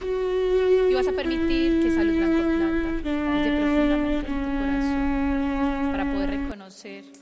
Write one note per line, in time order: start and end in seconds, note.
0.01 1.22 F#4
1.23 3.03 E4
3.03 4.25 D4
4.25 6.52 C#4